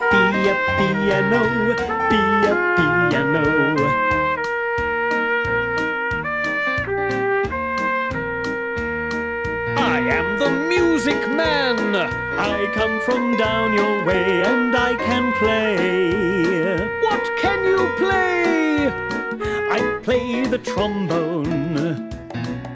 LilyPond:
\new Staff \with { instrumentName = "trumpet" } { \time 4/4 \tempo 4 = 96 ais'8 c''4 ais'4. a'4 | f'4 ais'4 c''4 ais'4~ | ais'2 d''4 g'4 | c''4 ais'2.~ |
ais'1 | d''4 c''4. ais'4. | c''4 ais'2.~ | ais'2. gis'4 | }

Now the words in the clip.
pia, piano, pia, piano. I am the music man. I come from down your way and I can play. What can you play? I play the trombone.